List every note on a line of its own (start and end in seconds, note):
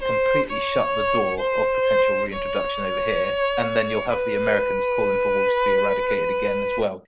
0.00 0.45 C5
0.49 1.37 C#5
1.37 2.28 C5
2.31 4.09 C#5
4.09 6.82 B4